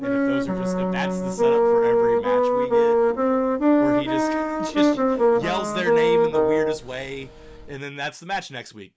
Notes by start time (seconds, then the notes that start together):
0.00 C#4
0.46 F#3
1.36 A#3
2.22 B3
2.69 A#3
3.15 C4
3.59 D4
4.05 D#4
4.73 D4
4.95 C4
5.18 A#3
5.41 G#3
5.84 A#3
6.31 D#3